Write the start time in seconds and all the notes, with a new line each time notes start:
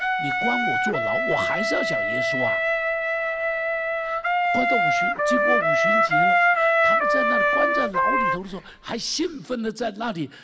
0.00 F#5
0.92 E5
4.23 F5
5.18 D5
5.61 E5
6.10 F5
6.55 E5
7.00 D5
7.94 C5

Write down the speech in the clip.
你关我坐牢，我还是要讲耶稣啊。”关到五旬，经过五旬节了，他们在那里关在牢里头的时候，还兴奋的在那里